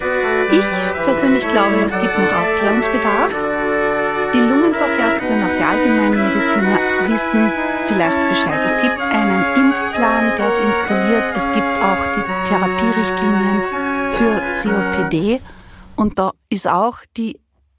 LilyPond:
<<
  \new Staff \with { instrumentName = "trumpet" } { \time 4/4 \tempo 4 = 127 d''2 e''2 | fis''4 e''2 d''4~ | d''2 e''4 fis''4~ | fis''4 e''4 fis''4 gis''4~ |
gis''4 a''4 gis''4 f''4~ | f''8 fis''8 gis''4 fis''2 | f''2 ais''2~ | ais''4 gis''2 fis''4 | }
  \new Staff \with { instrumentName = "trumpet" } { \time 4/4 b'2. cis''4 | d''2 cis''4 a'4~ | a'2 ais'4 b'4~ | b'4. ais'8 b'2~ |
b'4 cis''4 dis''4 cis''4~ | cis''4 dis''4 cis''4 dis''4 | cis''1~ | cis''2~ cis''8 b'8 ais'4 | }
  \new Staff \with { instrumentName = "cello" } { \time 4/4 fis'4 g'4. fis'8 e'4 | a'4. g'16 fis'16 g'4 fis'4~ | fis'2 e'4 dis'4~ | dis'4 e'4 fis'4 e'4~ |
e'2 dis'8 gis'4.~ | gis'2 ais'4 gis'4~ | gis'2 fis'2~ | fis'2 f'4 cis'4 | }
  \new Staff \with { instrumentName = "bassoon" } { \time 4/4 b8 a8 g8 fis8 e4 a8 g8 | fis8 d8 a2 d4~ | d2 cis4 b,4 | b4 cis'4 dis'4 e'4 |
dis'4 cis'4 c'4 cis'4~ | cis'4 c'4 ais4 c'4 | cis'4 cis4 fis2~ | fis4 cis'4 cis4 fis4 | }
>>